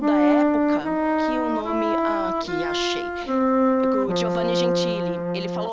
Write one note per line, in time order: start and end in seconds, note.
0.00 0.81 D4
0.83 1.64 D#4
1.64 2.45 E4
2.46 3.26 F4
3.26 4.07 C4
4.07 5.69 F3